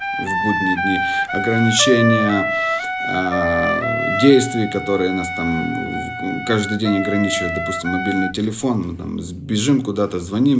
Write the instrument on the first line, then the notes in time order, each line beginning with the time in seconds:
trumpet
0.00 G5
0.26 A5
0.76 G5
1.28 F#5
1.78 D5
2.29 E5
2.79 F#5
3.30 D5
3.81 E5
4.29 F#5
6.84 E5
7.84 F#5